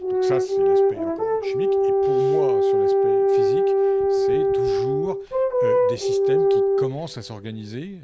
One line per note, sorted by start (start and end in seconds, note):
0.00 0.47 F#4
0.47 0.94 G4
0.96 1.18 E4
1.18 1.41 A4
1.41 5.28 G4
5.30 5.51 C5
5.51 5.97 B4
6.00 6.94 G4